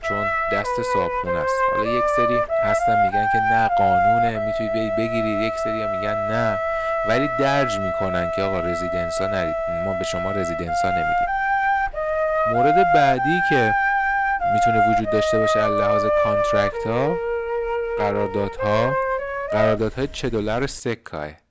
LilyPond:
\new Staff \with { instrumentName = "flute" } { \time 4/4 \tempo 4 = 97 e''4 b'4 c''4 d''4 | e''8 f''8 g''4 f''4 e''4~ | e''1~ | e''1~ |
e''4~ e''16 f''4 g''4 dis''8.~ | dis''16 f''4 g''2 f''8.~ | f''16 dis''4 d''4.~ d''16 ais'4~ | ais'2 c''4 cis''8 dis''8 | }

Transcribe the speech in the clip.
چون دست صابخونه است. حالا یک سری هستن میگن که نه قانونه می‌تونید برید بگیرید. یک سری ها میگن نه ولی درج می‌کنن که آقا residenza نرید. ما به شما residenza نمیدیم. مورد بعدی که می‌تونه وجود داشته باشه از لحاظ contract ها قراردادها قراردادهای cedolare secca ی